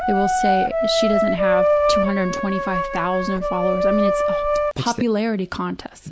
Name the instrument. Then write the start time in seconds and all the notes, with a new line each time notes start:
flute
0.00 F#5
0.69 E5
1.37 D5
2.03 C#5
3.40 D5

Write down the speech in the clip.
they will say she doesn't have 225,000 followers. I mean, it's a the- popularity contest.